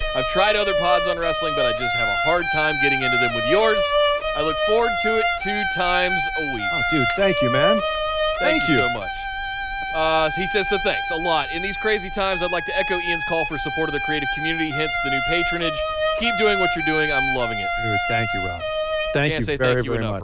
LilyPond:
\new Staff \with { instrumentName = "violin" } { \time 4/4 \tempo 4 = 100 dis''4 d''4 dis''4 f''4 | g''4 f''8 dis''8 d''4 dis''4 | f''4 g''2 f''4 | d''4 dis''4 f''4 g''4~ |
g''1~ | g''8 gis''2 g''4.~ | g''8 f''4. dis''4 f''4 | g''4 f''2 dis''4 | }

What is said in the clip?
I've tried other pods on wrestling, but I just have a hard time getting into them with yours. I look forward to it two times a week. Oh, dude, thank you, man. Thank, thank you, you, so much. Awesome. Uh, he says so. Thanks a lot. In these crazy times, I'd like to echo Ian's call for support of the creative community. Hence the new patronage. Keep doing what you're doing. I'm loving it, dude. Thank you, Rob. Thank Can't you say very, thank you enough, much.